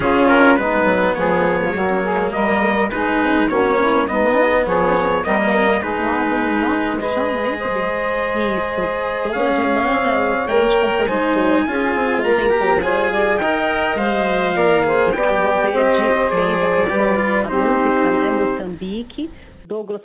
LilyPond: <<
  \new Staff \with { instrumentName = "trumpet" } { \time 4/4 \tempo 4 = 103 gis'8 ais'8 b'4 cis''2 | dis''4 b'4 cis''4 dis''4 | cis''4 dis''4 b'2 | dis''1 |
f''2 g''4 gis''4~ | gis''4 ais''4 gis''4 g''4 | f''2 g''4 dis''4 | d''2 c''2 | }
  \new Staff \with { instrumentName = "saxophone" } { \time 4/4 f'4 dis'4 gis'8. f'16 fis'8 gis'8 | ais'4 gis'4 fis'8 e'8 dis'4 | gis'4 ais'4 gis'2 | b'4 c''2. |
cis''2. c''4 | gis'4 ais'4 c''8 d''8 dis''4~ | dis''4 d''8 c''8 d''4 c''4~ | c''4 b'4 g'2 | }
  \new Staff \with { instrumentName = "cello" } { \time 4/4 cis'4 b2 ais4~ | ais4 dis'4 cis'4 b4~ | b4 ais4 dis'2 | gis'1~ |
gis'2 ais'4 dis'4 | f'4. g'8 gis'4 ais'4 | c''4 ais'8 gis'8 g'2 | gis'4 g'8 f'8 dis'2 | }
  \new Staff \with { instrumentName = "bassoon" } { \time 4/4 cis4 gis8 fis8 f4 fis4 | g4 gis4 ais4 b4 | f4 g4 gis2~ | gis1 |
cis'4 c'4 ais4 gis4 | cis'8 c'8 ais4 f'4 dis'4 | gis4 ais4 b4 c'4 | f4 g4 c'2 | }
>>